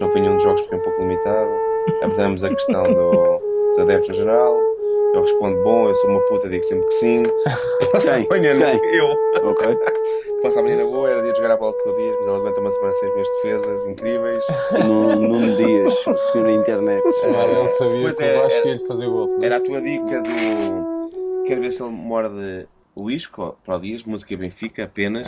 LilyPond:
\new Staff \with { instrumentName = "horn" } { \time 4/4 \tempo 4 = 88 gis'4 a'2~ a'8 cis''8 | c''4 gis'4 a'4 gis'4 | b'4. a'4. b'4 | a'2. gis'4 |
cis''4 b'2.~ | b'8 cis''2 b'4 cis''8~ | cis''8 b'2 ais'4 fis'8~ | fis'4 e'2 fis'4 | }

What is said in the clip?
Não foi nenhum dos jogos porque é um pouco limitado. Abordamos a questão do- dos adeptos no geral. Eu respondo: bom, eu sou uma puta, digo sempre que sim. Passa amanhã, na- eu. Ok. Passa amanhã na boa, era dia de jogar a bola com o Dias, mas ele aguenta uma semana sem as minhas defesas incríveis. Nuno Nuno Dias, o senhor da internet. Mas ele sabia Pois que é, o Vasco era- ia lhe fazer gol. Era a tua dica do. Quero ver se ele morde o isco para o Dias, música Benfica apenas.